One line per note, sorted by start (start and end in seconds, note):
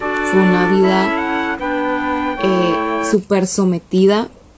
0.00 0.79 D4
0.00 0.79 F#4
0.00 1.57 A4
0.00 0.78 D5
0.79 1.58 C#4
0.79 1.58 E4
0.79 1.17 E5
1.17 1.56 F#5
1.58 2.37 B3
1.58 2.37 D4
1.58 2.35 B4
1.58 3.15 G5
2.35 3.15 A3
2.35 3.15 E4
2.35 3.14 C#5